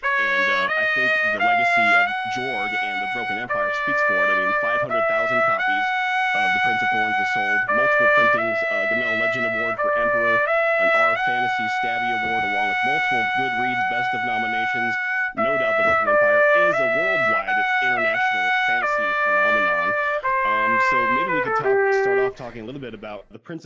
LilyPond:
\new Staff \with { instrumentName = "trumpet" } { \time 4/4 \tempo 4 = 86 cis''4 dis''4 f''4 fis''4~ | fis''4 d''2 e''4 | fis''2. d''4 | e''2 d''4 e''4 |
fis''1~ | fis''2 e''4 d''4 | e''4 fis''8. e''16 fis''4 d''4~ | d''4 c''4. b'16 a'16 g'4 | }